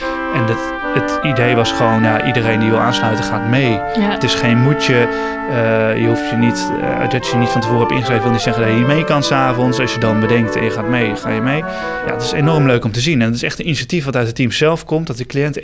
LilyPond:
<<
  \new Staff \with { instrumentName = "flute" } { \time 4/4 \tempo 4 = 150 c''2 d''4 e''8 f''8 | g''4 fis''4 g''2~ | g''4 f''4 e''2~ | e''2. fis''4 |
a''4 g''4 ais''16 g''8. a''4 | g''4 f''8 e''8 d''2 | cis''4 d''8 cis''8 b'2 | cis''2 b'8 a'8 g'4 | }
  \new Staff \with { instrumentName = "oboe" } { \time 4/4 g'1 | a'2 ais'2~ | ais'4 a'2.~ | a'1~ |
a'4 b'4 c''4. d''8 | e''8 d''8 c''2 b'4 | a'2. gis'8 fis'8 | e'4 fis'2 e'4 | }
  \new Staff \with { instrumentName = "clarinet" } { \time 4/4 e'2 d'4 c'8 d'8 | e'4 d'2.~ | d'2 cis'2~ | cis'2. d'4~ |
d'2 g'4 f'4 | g'4 a'2 e'4~ | e'4 d'8 e'8 fis'4 e'8 d'8 | cis'8 b8 a4 b2 | }
  \new Staff \with { instrumentName = "bassoon" } { \time 4/4 c'2 b4 c'4 | cis'4 d'4 g2~ | g4 d4 a2~ | a2. d'4 |
fis4 f4 e4 d4 | c'8 b8 a8 g8 fis4 gis4 | a8 gis8 fis8 e8 d4 e4 | a8 gis8 fis8 e8 dis4 e4 | }
>>